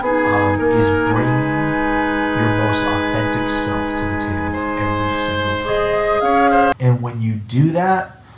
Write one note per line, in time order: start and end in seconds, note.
0.00 0.56 B3
0.00 5.64 D#4
0.00 0.58 G#4
0.00 5.63 G#5
0.58 1.15 A#3
0.58 1.14 A#4
1.14 6.20 G#3
1.14 4.50 B4
4.52 6.20 C5
5.64 6.72 G#4
5.64 6.20 D#5
6.20 6.72 C#4
6.20 6.50 C#5
6.20 6.72 F5
6.50 6.72 C5